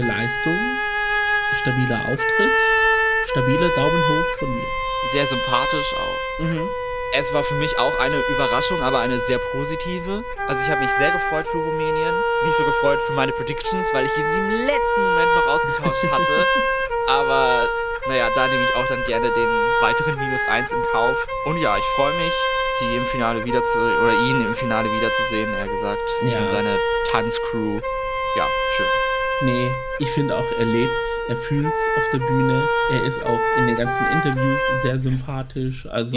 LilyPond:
\new Staff \with { instrumentName = "oboe" } { \time 4/4 \tempo 4 = 55 gis'2 a'4 b'4 | c''2 b'2~ | b'4. g'4 ais'4.~ | ais'8 a'4 ais'4 c''4 ais'8~ |
ais'8 c''4 ais'4 gis'8 ais'8 c''8~ | c''4. ais'4 c''4 ais'8~ | ais'4. c''2 ais'8~ | ais'4 a'8 ais'4 a'8 g'8 c''8 | }